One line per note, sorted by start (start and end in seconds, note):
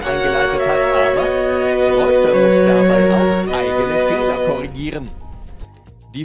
0.00 1.16 A#3
0.00 4.65 F#4
0.00 1.71 C#5
0.00 0.58 F#5
0.58 1.16 E5
1.17 2.32 B3
1.17 2.33 D#5
1.71 2.87 B4
2.32 3.47 F#3
2.32 3.46 C#5
2.87 3.45 A#4
3.46 4.63 B3
3.46 4.65 B4
3.46 4.62 D#5